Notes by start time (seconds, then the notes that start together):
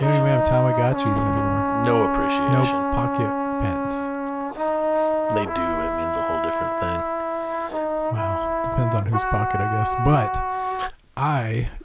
0.00 D#4
0.91 C#4
4.55 D#4
5.46 E4
7.72 D#4
8.14 E4
9.12 F#4